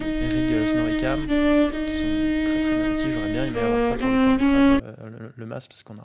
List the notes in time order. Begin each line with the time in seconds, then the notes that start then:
0.00 D#4
1.28 D4
1.72 D#4
3.54 A#3
4.00 C4
4.39 C#4